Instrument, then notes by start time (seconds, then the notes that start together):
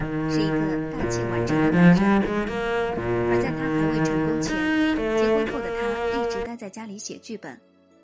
cello
0.00 D#3
1.01 A#2
1.49 D#3
1.72 F3
1.97 G3
2.26 G#3
2.47 A#3
2.97 A#2
3.46 D#3
4.48 D#4
4.96 A3
5.49 A#3